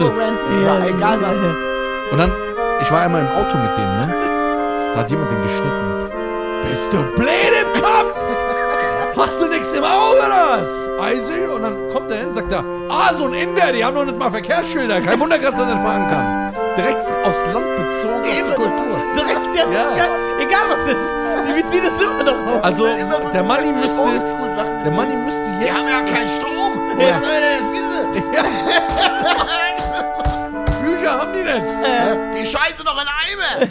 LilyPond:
<<
  \new Staff \with { instrumentName = "flute" } { \time 4/4 \tempo 4 = 59 dis''2~ dis''8 f''8 g''4 | f''4 dis''2 d''4 | f''4 e''2. | a''2.~ a''16 g''8.~ |
g''16 f''4 e''4 a''4 g''8.~ | g''2~ g''16 fis''4.~ fis''16~ | fis''2 a''2 | g''4 fis''4 e''2 | }
  \new Staff \with { instrumentName = "oboe" } { \time 4/4 ais'4 c''4. d''8 dis''4 | d''8 c''8 ais'4 c''4 ais'4 | d''4 c''2.~ | c''2.~ c''16 b'8.~ |
b'16 c''8 d''8 c''8 ais'8 a'4 d''8.~ | d''4~ d''16 cis''4 a'4.~ a'16~ | a'1~ | a'2 b'4 a'4 | }
  \new Staff \with { instrumentName = "clarinet" } { \time 4/4 g'2 gis'4 ais'4 | gis'4 g'4 f'4. g'8 | gis'4 g'2. | f'2~ f'16 e'4 d'8.~ |
d'16 a'8 g'4. f'4.~ f'16~ | f'16 e'8 d'8 e'4 d'4.~ d'16~ | d'2 e'2~ | e'4 d'2 cis'4 | }
  \new Staff \with { instrumentName = "bassoon" } { \time 4/4 dis'4 c'4 gis8 ais16 gis16 c'4 | d'4 g4 a4 ais4 | b4 c'2 c4 | f2.~ f16 g8.~ |
g16 a8 b8 c'8 cis'8 d'8 c'8 ais8.~ | ais4~ ais16 a4 d4.~ d16~ | d4~ d16 d'8. cis'2~ | cis'4 d'4 gis4 a4 | }
>>